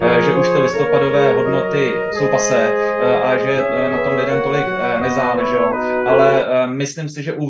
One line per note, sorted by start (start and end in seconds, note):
0.00 0.70 F3
0.00 0.72 G#4
0.00 0.34 A#4
0.00 1.41 C#5
0.34 0.69 C5
0.69 1.09 A#3
0.69 2.15 A#4
0.69 2.12 C#5
1.09 1.44 G#3
1.44 2.10 F#3
1.44 3.58 D#5
2.10 3.53 G#3
2.10 4.29 G#4
2.10 3.58 C5
3.56 3.92 C#4
3.56 5.01 C#5
3.56 4.29 E5
3.93 4.28 B3
4.28 4.64 A#3
4.28 5.36 F#4
4.28 5.00 F#5
4.64 5.00 F#3
5.00 6.07 B3
5.00 5.72 B4
5.00 5.36 D#5
5.36 5.71 E4
5.36 5.71 C#5
5.71 6.05 D#4
5.71 6.42 F#4
5.71 6.42 B4
6.05 6.42 A3
6.05 6.41 C#4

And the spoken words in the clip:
že už ty listopadové hodnoty jsou pasé a že na tom lidem tolik nezáleželo. Ale myslím si, že